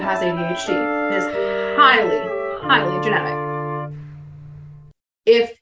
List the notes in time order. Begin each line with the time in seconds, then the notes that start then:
0.00 C#4 E4 E5 A5
0.36 G5
0.65 D4 A4 D5 F5
1.31 G3 A#4 E5
1.91 A3
1.98 A4 C#5
2.27 G4
2.58 D3 F4 A4 D5